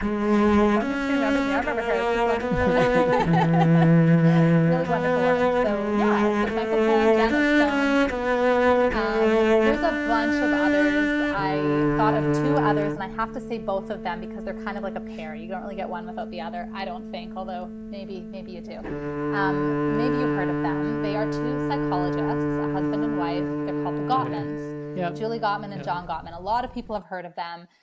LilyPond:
\new Staff \with { instrumentName = "cello" } { \time 4/4 \tempo 4 = 74 gis4 cis'4 ais4 b4 | e2 b4 gis4 | a4 d'8 cis'8 b4 a4 | d'2 d2 |
a1~ | a2.~ a16 d8.~ | d1~ | d1 | }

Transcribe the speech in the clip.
I wonder if she remembers me. I remember her. She's wonderful. really wonderful woman. So yeah, so Michael Pollan, Janet Stone. Um, there's a bunch of others. I thought of two others, and I have to say both of them because they're kind of like a pair. You don't really get one without the other, I don't think. Although maybe maybe you do. Um, maybe you heard of them. They are two psychologists, a husband and wife. They're called the Gottmans. Oh, yeah. Yep. Julie Gottman and Yep. John Gottman. A lot of people have heard of them.